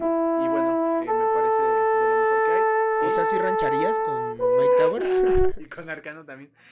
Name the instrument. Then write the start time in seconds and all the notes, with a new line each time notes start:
horn
0.00 E4
1.06 A4
4.39 B4
4.97 F#4